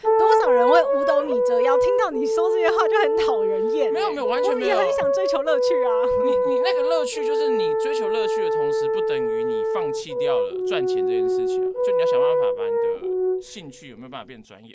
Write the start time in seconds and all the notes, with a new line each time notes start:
0.03 A4
0.42 B4
0.82 C#5
1.26 B4
2.11 A4
4.20 B4
4.61 C#5
5.44 B4
7.12 A4
10.08 B4
10.50 F#4
11.74 B4
12.57 A#4
13.01 F#4